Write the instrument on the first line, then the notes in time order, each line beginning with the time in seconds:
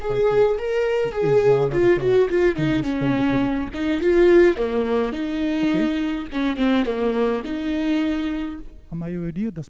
viola
0.00 G#4
0.57 A#4
1.12 G#4
1.72 F4
1.99 F#4
2.29 F4
2.55 D#4
2.83 C#4
3.74 D#4
4.01 F4
4.56 A#3
5.12 D#4
6.31 C#4
6.56 C4
6.85 A#3
7.44 D#4